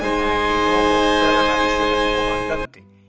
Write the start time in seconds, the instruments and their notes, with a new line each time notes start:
0.00 double bass G#3, viola D#4, oboe C5, violin G#5